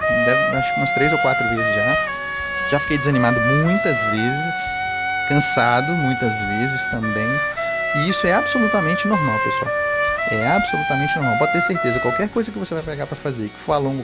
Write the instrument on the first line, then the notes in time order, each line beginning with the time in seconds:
trumpet
0.00 D#5
0.52 F5
1.56 D#5
2.06 C#5
3.12 D5
3.65 E5
4.16 F#5
7.02 D5
7.55 E5
8.08 D5
9.12 C5
9.65 D5
10.17 E5
10.41 F5
10.67 G5
11.21 F5
11.74 E5